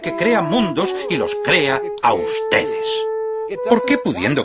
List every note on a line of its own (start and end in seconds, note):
0.01 0.76 E4
0.76 0.99 F#4
0.99 2.00 G#4
2.05 3.54 A4
3.54 4.05 B4